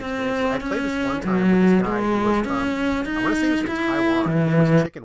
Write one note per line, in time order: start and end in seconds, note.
0.00 0.60 C4
0.60 1.21 C#4
1.23 1.84 F#3
1.85 2.44 G#3
2.44 3.04 C#4
3.04 3.65 D#4
3.67 4.25 E4
4.25 4.86 E3